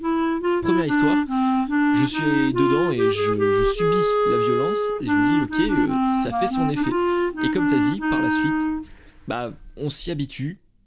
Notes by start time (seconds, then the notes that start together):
0.00 E4
0.41 F4
0.62 E4
0.85 D4
1.25 C4
1.67 D4
2.10 D#4
2.52 F4
2.96 G4
3.15 G#4
3.36 G4
3.75 G#4
5.05 D4
5.48 D#4
5.67 D4
5.86 C4
6.28 A#3
6.50 C4
6.74 D4
6.82 D#4
6.90 F4
7.33 D#4
7.53 D4
7.98 D#4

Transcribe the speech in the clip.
Première histoire, je suis dedans et je, subis la violence et je me dis ok euh, ça fait son effet. Et comme tu as dit par la suite bah on s'y habitue